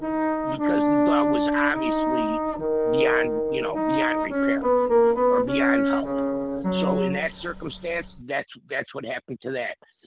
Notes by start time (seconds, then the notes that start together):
0.00 D#4
0.57 D4
1.73 D#4
2.58 D#3
3.73 D#4
4.28 C#4
4.61 B3
4.88 A#3
5.14 B3
5.46 C#4
6.03 C#3
6.63 F#3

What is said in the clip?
because the dog was obviously beyond, you know, beyond repair or beyond help. So in that circumstance, that's that's what happened to that.